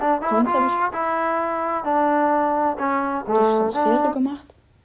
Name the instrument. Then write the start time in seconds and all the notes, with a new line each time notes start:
trombone
0.00 D4
0.21 E4
0.45 F4
0.92 E4
1.84 D4
2.78 C#4
3.27 A3
3.73 D4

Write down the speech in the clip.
Coins habe ich durch Transfere gemacht.